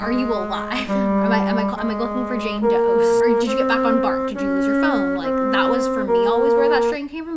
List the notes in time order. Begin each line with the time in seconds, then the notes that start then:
0.00 G#3
0.87 G3
1.74 G#3
2.61 A#3
3.45 C4
4.34 C#4
5.22 C4
6.06 A#3